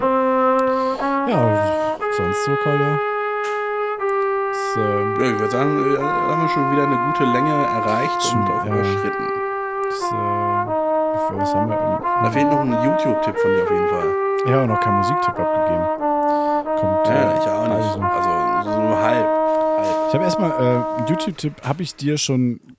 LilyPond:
\new Staff \with { instrumentName = "trombone" } { \time 4/4 \tempo 4 = 90 c'4. cis'8 dis'4 gis'4~ | gis'2 g'2~ | g'4 f'2.~ | f'4 g'2 f'4 |
dis'4 d'8 dis'8 f'8 d'8 dis'4 | ais'8 gis'8 g'4 f'4 dis'4 | d'4 dis'2 f'4 | dis'1 | }